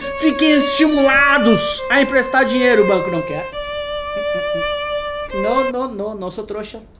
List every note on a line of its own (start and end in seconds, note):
0.00 0.87 C#5
0.87 1.76 D5
1.76 3.52 C5
3.52 5.28 D5
5.30 5.71 C5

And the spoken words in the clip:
fiquem estimulados a emprestar dinheiro. O banco não quer. Não, não, não, não sou trouxa.